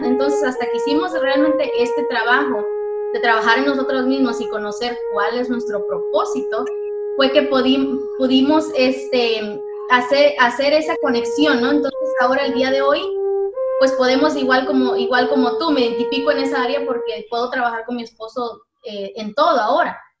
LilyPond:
\new Staff \with { instrumentName = "horn" } { \time 4/4 \tempo 4 = 111 gis'4 ais'4 c''4 ais'4 | gis'1~ | gis'4 ais'4 gis'2~ | gis'1~ |
gis'1 | ais'2 c''4 ais'8 gis'8 | g'4 c''4 ais'8 gis'8 g'4 | a'4 ais'2. | }